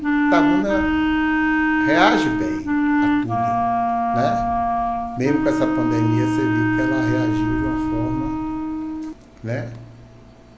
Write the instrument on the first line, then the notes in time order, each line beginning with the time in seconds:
clarinet
0.00 D4
0.66 D#4
2.62 D4
3.26 A#3
5.22 D#4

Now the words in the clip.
Tabuna reage bem a tudo, né? Mesmo com essa pandemia, você viu que ela reagiu de uma forma, né?